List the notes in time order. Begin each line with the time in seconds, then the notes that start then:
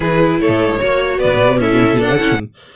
0.00 E3 E4 G#4 B4
0.40 A3 A4 C#5
0.79 A#3 F#4 C#5
1.18 B3 B4 D5
1.57 C#4 E4 A4 E5
1.98 D4 F#5
2.18 C#4 E4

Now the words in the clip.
uh, uh, whoever wins the election